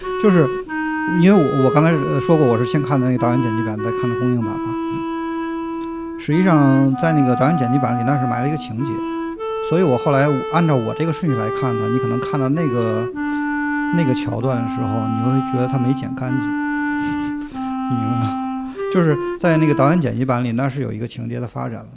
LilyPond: \new Staff \with { instrumentName = "clarinet" } { \time 4/4 \tempo 4 = 96 fis'4 dis'4 gis'4 fis'4~ | fis'4 e'4 fis'4 e'4~ | e'2 dis'4 b4~ | b2 e'4 a'4~ |
a'2 g'2 | fis'4 d'2 c'4~ | c'2 d'2 | c'2 g'8 f'8 e'4 | }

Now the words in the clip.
就是因为我我刚才呃说过，我是先看的那个导演剪辑版，再看的公映版嘛。实际上在那个导演剪辑版里，那是埋了一个情节，所以我后来按照我这个顺序来看呢，你可能看到那个那个桥段的时候，你会觉得它没剪干净。你明白吗？就是在那个导演剪辑版里，那是有一个情节的发展了。